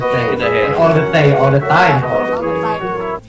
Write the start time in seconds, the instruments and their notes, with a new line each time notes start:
0.00 tuba B3, trombone F#4, horn B4, trumpet D#5
0.20 tuba A#3
0.40 tuba G#3, trombone G#4, trumpet E5
0.79 tuba F#3, trombone C#4, horn A#4, trumpet F#5
1.18 tuba G#3, horn B4
1.59 tuba A#3, trombone F#4, horn C#5, trumpet E5
2.00 tuba B3, horn B4, trumpet D#5
2.38 tuba E3, trombone G#4, trumpet C#5
2.79 tuba F#3, trombone F#4, horn A#4
2.99 trombone E4